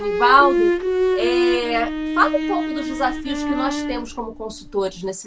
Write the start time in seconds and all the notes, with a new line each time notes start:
0.00 G#4
0.39 F4
0.80 F#4
1.20 F4
1.61 D#4
3.24 D4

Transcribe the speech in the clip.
Nivaldo, é... fala um pouco dos desafios que nós temos como consultores nesse